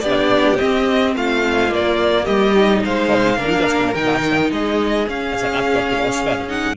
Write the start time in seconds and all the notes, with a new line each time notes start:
0.00 B3 D4 G4 D5
0.56 C4 D#5
1.15 A3 F4 F5
1.68 A#3 D5
2.24 G3 G4 D#5
2.55 D#4
2.84 G#3 C5 F5
3.37 A#3 D4 A#4
3.94 D#3 D#4 G5
4.51 G#3 G#4 D#5
5.06 C#4 F5
6.48 D#4 F#5